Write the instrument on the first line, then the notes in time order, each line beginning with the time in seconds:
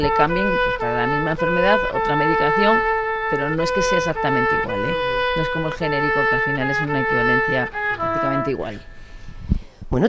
oboe
0.00 A4
0.28 B4
0.79 A4
1.38 B4
1.93 A4
3.58 B4
4.14 A4
4.67 B4
5.80 A4
6.59 G#4
6.87 A4
7.72 G#4
7.97 E4